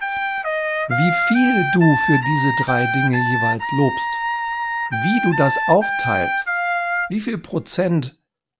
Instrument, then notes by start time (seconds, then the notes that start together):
trumpet
0.00 G5
0.44 D#5
0.89 F5
1.34 G5
1.80 A5
2.22 A#5
2.67 G5
3.12 A5
3.59 A#5
4.91 G5
5.32 A5
5.80 G5
6.45 F5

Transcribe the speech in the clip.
Wie viel du für diese drei Dinge jeweils lobst, wie du das aufteilst, wie viel Prozent